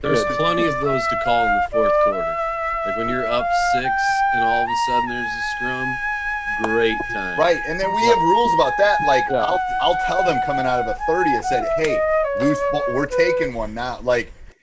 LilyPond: \new Staff \with { instrumentName = "flute" } { \time 4/4 \tempo 4 = 142 d''2 e''4 f''4 | d''4 e''2. | f''4 g''2 ais''4 | gis''1~ |
gis''2~ gis''8 ais''4.~ | ais''8 gis''4. fis''2~ | fis''2 gis''4 fis''8 e''8 | dis''4 cis''2 b'4 | }